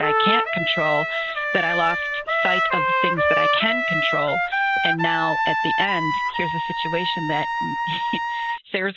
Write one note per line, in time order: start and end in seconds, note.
0.01 0.45 A4
0.45 1.35 E5
1.35 2.25 D5
2.26 2.70 E5
2.70 3.15 C5
3.17 3.59 D5
3.59 4.27 E5
4.27 4.50 F5
4.51 4.96 G5
4.98 5.87 A5
5.87 6.32 B5
6.33 8.58 A#5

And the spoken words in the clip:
I can't control that I lost sight of the things that I can control. And now at the end, here's a situation that Sarah's